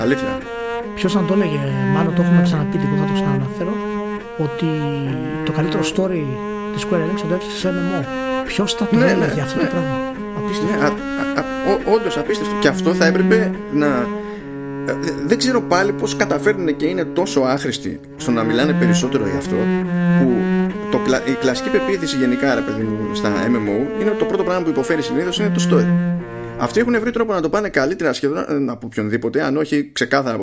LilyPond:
\new Staff \with { instrumentName = "cello" } { \time 4/4 \tempo 4 = 71 c'8 ais8 gis4 g8 f8 g4 | gis4 ais4 dis4 gis4~ | gis4 cis'8 c'8 ais4 c'4 | gis4 cis'8 c'8 ais8 gis8 fis4 |
gis4 cis2.~ | cis4. dis8 f8 cis8 fis8 f8 | fis8 gis8 ais8 c'8 cis'4 gis4 | a4 ais4 f4 ais,4 | }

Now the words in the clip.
Αλήθεια. Ποιος αν το έλεγε, μάλλον το έχουμε ξαναπεί, εγώ θα το ξαναναφέρω, ότι το καλύτερο story της Square Enix θα το έβρισκε σε MMO. Ποιος θα το ναι, έλεγε ναι, αυτό ναι. το πράγμα; Απίστευτο. Ναι, Όντως απίστευτο. Και αυτό θα έπρεπε να. Ε, δεν ξέρω πάλι πώς καταφέρνουν και είναι τόσο άχρηστοι στο να μιλάνε περισσότερο γι' αυτό που το, η κλασική πεποίθηση γενικά ρε παιδί μου στα MMO είναι ότι το πρώτο πράγμα που υποφέρει συνήθως είναι το story. Αυτοί έχουν βρει τρόπο να το πάνε καλύτερα σχεδόν από οποιονδήποτε, αν όχι ξεκάθαρα από